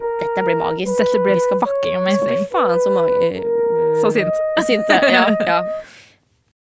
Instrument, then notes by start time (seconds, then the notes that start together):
horn
0.00 A#4
0.84 B4
1.63 C#5
2.50 B4
3.34 A#4
4.16 D#5